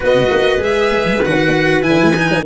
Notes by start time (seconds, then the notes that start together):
0.00 B3 F#4 B4 D#5
0.29 A#3
0.58 G#3 G#4 E5
1.24 D#3 F#4 F#5
1.82 E3 E4 G#5
2.16 D#4